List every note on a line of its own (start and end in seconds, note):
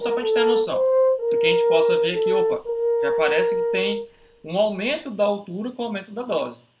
0.00 0.21 A#4
0.21 0.69 A4
0.70 1.18 C5
1.18 2.13 A#4
2.13 2.61 A4
2.65 4.09 A#4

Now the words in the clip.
Só para a gente ter a noção. Porque a gente possa ver aqui, opa, já parece que tem um aumento da altura com o aumento da dose.